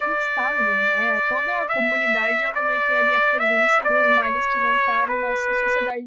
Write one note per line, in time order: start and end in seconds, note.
0.00 1.68 D5
1.68 2.52 E5
2.54 3.39 D5
3.39 3.81 E5
3.83 4.22 D5
4.22 5.07 C#5
5.07 5.90 B4